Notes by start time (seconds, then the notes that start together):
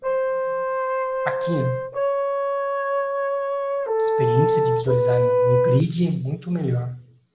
0.02 C5
1.93 C#5
3.86 A4
4.86 B4